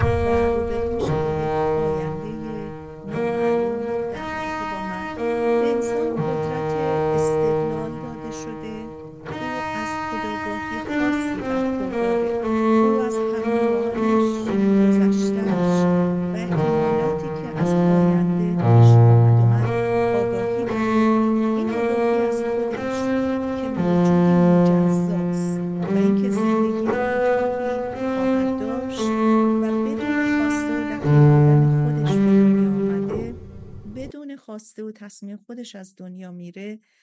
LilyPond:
\new Staff \with { instrumentName = "double bass" } { \time 4/4 \tempo 4 = 58 ais4 dis2 ais4 | dis'4 ais4 dis2~ | dis4 dis'4. d'8 c'8 ais8 | a4 ais8 a8 g4 f4 |
dis4 f4 ais,4 ais4 | a4 ais4 c'4 f4~ | f4 g8 a8 b4 c'4 | a4 d'4 d4 g4 | }